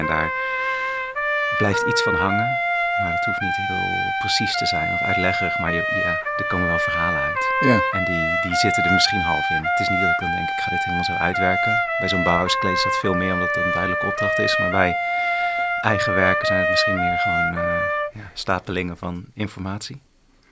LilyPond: \new Staff \with { instrumentName = "trumpet" } { \time 4/4 \tempo 4 = 106 c''2 d''4 ais'4 | f''2 g''2 | f''2 dis''4 d''4~ | d''4 c''4 e''4 f''4 |
g''4 f''4 g''2 | f''4 e''4 c''4 d''4~ | d''4 dis''4 f''2 | d''4 dis''4 f''4 d''4 | }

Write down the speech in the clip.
En daar blijft iets van hangen. Maar dat hoeft niet heel precies te zijn of uitleggerig, maar je, ja, er komen wel verhalen uit. Ja. En die, die zitten er misschien half in. Het is niet dat ik dan denk, ik ga dit helemaal zo uitwerken. Bij zo'n bouwhuiskleed is dat veel meer, omdat het een duidelijke opdracht is. Maar bij eigen werken zijn het misschien meer gewoon eh, ja, stapelingen van informatie.